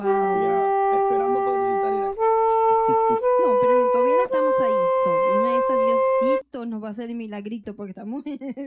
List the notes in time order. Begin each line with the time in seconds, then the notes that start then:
0.00 G4
2.16 A4
3.20 B4
4.29 C5